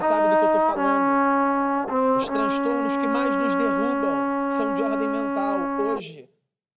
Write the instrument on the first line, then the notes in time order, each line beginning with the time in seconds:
trombone
0.00 D#4
0.75 C#4
1.89 C4
2.27 C#4